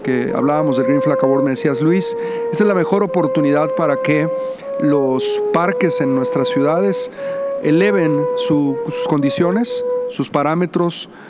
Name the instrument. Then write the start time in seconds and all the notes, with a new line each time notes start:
horn
0.00 G#4
0.28 A#4
0.51 C5
1.54 A#4
3.06 C5
4.59 C#5
5.09 G#4
5.59 B4
7.14 C#5
7.61 B4
8.64 A#4
8.88 B4
9.18 C#5
9.40 A#4
9.66 B4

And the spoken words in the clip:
que hablábamos del Green Flag Award, me decías, Luis, esta es la mejor oportunidad para que los parques en nuestras ciudades eleven sus condiciones, sus parámetros,